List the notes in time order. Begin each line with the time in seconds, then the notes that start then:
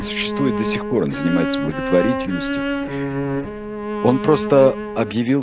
0.00 G#3
1.13 C#4
1.71 C4
2.30 C#4
2.87 C#3
3.44 G#3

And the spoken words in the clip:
существует до сих пор, он занимается благотворительностью, он просто объявил